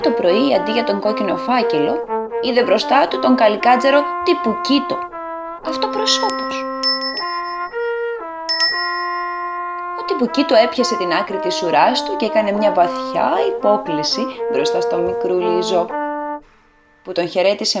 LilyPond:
\new Staff \with { instrumentName = "trombone" } { \time 4/4 \tempo 4 = 117 ais8 c'8 d'4 c'4 ais4 | a8 ais8 c'8 d'8 c'4 f'4~ | f'2 e'4 c'4~ | c'2 f'4 ais'4 |
e'4 f'2. | e'4 f'4 dis'4 d'4 | dis'8 d'8 c'4 ais8 c'8 d'8 c'8 | ais2 a4 d'4 | }